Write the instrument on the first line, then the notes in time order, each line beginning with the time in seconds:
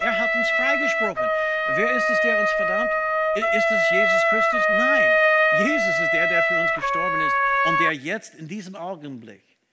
trumpet
0.00 E5
1.16 D#5
3.41 E5
4.53 D#5
5.64 E5
6.81 C#5